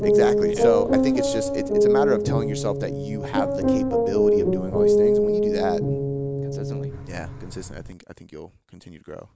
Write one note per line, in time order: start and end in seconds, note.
0.00 0.55 G#3
0.59 0.86 A#3
0.89 1.14 C4
1.14 1.69 C#4
1.69 2.24 G#3
2.26 3.34 C#3
3.34 3.61 C#4
3.63 3.90 C4
3.90 4.13 A#3
4.13 4.41 G#3
4.45 4.72 F#3
4.73 5.80 G#3
5.80 6.91 C#3